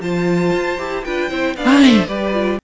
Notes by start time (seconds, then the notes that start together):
0.00 F3 F4 C5 A5
0.53 F4
0.77 E4 G4
1.04 D4 F4 B4 G5
1.29 C4 E4 C5
1.56 B3 D4 D5 F5
1.81 A3 C5 E5
2.06 G3 G4 B4 D5
2.33 F4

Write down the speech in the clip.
ay,